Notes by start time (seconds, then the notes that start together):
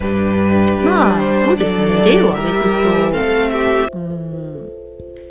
0.00 G2 D4 G4 B4
0.79 G3
1.17 C5
1.57 F#3 A4 D5
2.33 G3 G4 A#4 E5
3.10 A3 C4 A4 F5
3.50 G4 E5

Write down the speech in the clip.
まあそうですね例を挙げるとうん